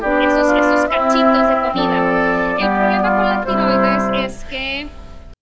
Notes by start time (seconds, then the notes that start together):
0.00 B3 D4 G4 D5
0.46 F4
0.86 C4 E4 E5
1.73 F3 A4 D5
2.57 G3 B3 G4
3.02 F4
3.44 C3 G3 E4 C5